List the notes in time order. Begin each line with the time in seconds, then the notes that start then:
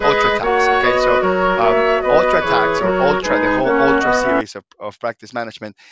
0.00 G#3 G#4 B4 D#5
0.40 A#3 F#4 C#5 F#5
0.81 B3 D#5
1.01 B4
1.21 F#3 A#4 C#5
1.59 A#3 C#5 E5
2.01 B3 B4 D#5
2.40 E3 G#4 C#5
2.81 F#3 F#4 A#4
3.22 G#3 D#4 G#4 B4
3.63 A#3 C#4 F#4 C#5
4.00 B3 D#5
4.23 C#4 E5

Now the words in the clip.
Ultra Tax? Okay, so um, Ultra Tax or Ultra, the whole Ultra series of, of practice management